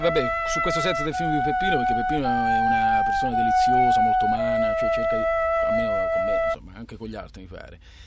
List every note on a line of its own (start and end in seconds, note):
0.00 1.09 E5
1.10 2.19 F#5
2.22 3.29 G5
3.29 4.36 F#5
4.36 6.55 E5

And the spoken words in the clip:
Vabbè, su questo set del film di Peppino, perché Peppino è una persona deliziosa, molto umana, cioè cerca di, almeno con me, insomma, anche con gli altri mi pare